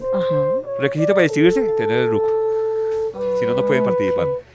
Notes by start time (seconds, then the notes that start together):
0.00 C5
0.64 C#5
0.97 D5
1.27 A4
3.14 B4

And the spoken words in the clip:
Ajá. Requisito para inscribirse, tener el RUC. Si no, no pueden Ah, participar.